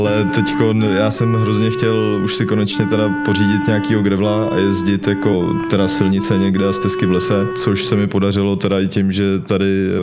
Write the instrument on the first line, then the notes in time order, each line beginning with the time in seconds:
clarinet
0.00 D4
0.74 C#4
1.13 F#4
2.69 D4
4.20 E4
4.99 D4
5.36 E4
5.74 D4
6.14 E4
6.52 F#4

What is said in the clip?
Ale teď já jsem hrozně chtěl už si konečně teda pořídit nějakýho grevla a jezdit jako teda silnice někde a stezky v lese, což se mi podařilo teda i tím, že tady